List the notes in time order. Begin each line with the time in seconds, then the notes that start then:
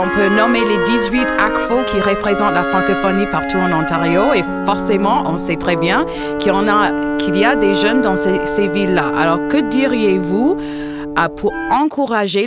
0.00 C#4 F4 G#4 C#5
0.31 C4
0.56 A#3 A#4
1.11 C4 D#4 G#4 D#5
1.41 A#4
1.68 G#3 G#4 C5
2.23 C#4 C#5 F5
3.35 C#4 G#4
3.92 C#3 B4
4.45 F#3 A4 F#5
5.59 E3
6.13 D3 D4
11.48 E4 G5